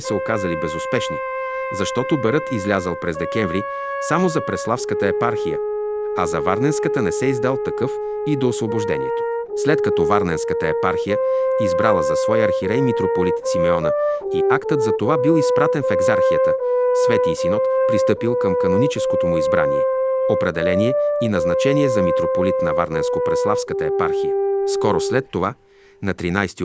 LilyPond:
\new Staff \with { instrumentName = "horn" } { \time 4/4 \tempo 4 = 76 c''1 | cis''2 gis'2~ | gis'2. ais'4 | gis'4 ais'4 c''2 |
ais'4 c''8 d''8 g'8 a'8 b'4 | c''4 b'4 c''4 b'4 | c''2 d''4 c''4~ | c''4 b'4 g'2 | }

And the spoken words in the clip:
се оказали безуспешни– защото бърът излязал през декември само за Преславската епархия, а за Варненската не се издал такъв и до освобождението. След като Варненската епархия избрала за свой архирей митрополит Симеона и актът за това бил изпратен в екзархията, Свети и Синод пристъпил към каноническото му избрание, определение и назначение за митрополит на Варненско-Преславската епархия. Скоро след това, на 13